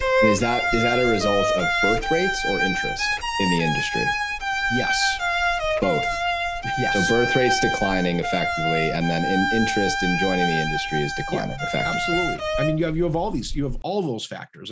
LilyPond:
\new Staff \with { instrumentName = "violin" } { \time 4/4 \tempo 4 = 150 c''4 f''2 dis''4 | f''4 g''2~ g''8 gis''8 | ais''4 gis''2 g''4~ | g''4 f''4 dis''8 f''4.~ |
f''8 g''2.~ g''8~ | g''8 f''2 g''4.~ | g''1~ | g''4 f''2 dis''4 | }